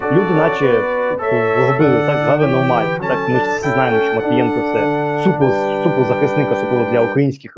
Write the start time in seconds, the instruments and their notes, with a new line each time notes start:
0.00 tuba D4, trombone F#4, horn A4, trumpet D5
0.33 tuba C#4
0.60 tuba B3, horn B4
1.18 tuba A3, trombone A4, horn C#5, trumpet E5
1.79 tuba D3, horn D5, trumpet F#5
2.39 tuba E3, trombone G4, horn C#5, trumpet G5
2.72 horn B4
2.97 tuba F#3, trombone C#4, horn A4, trumpet A5
3.30 trombone D4
3.61 tuba C#4, trombone E4, trumpet G5
3.89 tuba A3, trombone C#4
4.19 trombone D4, tuba D4, trumpet F#5
4.77 tuba D3
5.40 tuba G3, horn B4, trumpet G5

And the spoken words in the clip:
люди, наче робили так, грали нормально. Так ми ж всі знаємо, що Матвієнко це супер супер захисник, особливо для українських